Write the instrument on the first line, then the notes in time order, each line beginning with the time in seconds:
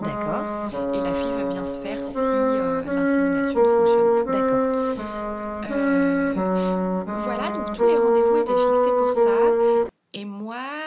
bassoon
0.00 G#3
0.71 C#3
2.13 C4
2.85 C#4
3.54 A#3
4.25 C4
4.96 G#3
5.68 C#4
6.35 F#3
7.06 G#3
7.77 A#3
8.45 B3
9.14 A#3